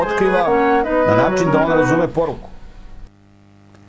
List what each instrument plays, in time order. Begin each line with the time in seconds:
0.00 bassoon G#3, clarinet G#4, oboe C5, flute G#5
0.24 oboe B4
0.43 bassoon A#3, clarinet C#4, oboe C#5, flute F#5
0.83 bassoon B3, clarinet D#4, oboe B4, flute D#5
1.07 clarinet E4
1.24 bassoon F#3, clarinet F#4, flute C#5
1.45 clarinet C#4, oboe A#4
1.64 bassoon B3, clarinet D#4, oboe F#4, flute B4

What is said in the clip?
otkriva na način da on razume poruku.